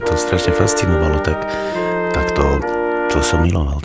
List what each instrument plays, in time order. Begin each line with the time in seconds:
0.00 tuba A#3, trombone D4, horn F4, trumpet A#4
0.42 tuba A3
0.86 tuba G3, horn G4
1.28 trombone D#4
1.71 tuba F3, horn A4, trumpet C5
2.59 tuba A#3, trombone D4, horn F4, trumpet A#4